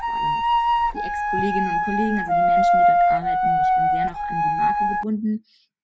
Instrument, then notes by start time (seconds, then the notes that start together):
flute
0.00 A#5
0.94 G#5
2.27 F5
3.19 F#5
4.13 G#5